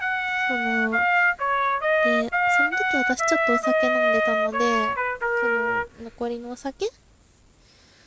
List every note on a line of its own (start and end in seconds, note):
0.00 0.90 F#5
0.91 1.37 F5
1.38 1.80 C#5
1.80 2.26 D#5
2.31 2.71 F5
2.71 3.16 F#5
3.18 3.62 E5
3.62 4.52 D#5
4.52 4.96 C#5
4.96 5.18 B4
5.21 5.89 A#4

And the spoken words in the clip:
そのでその時私ちょっとお酒飲んでたのでその残りのお酒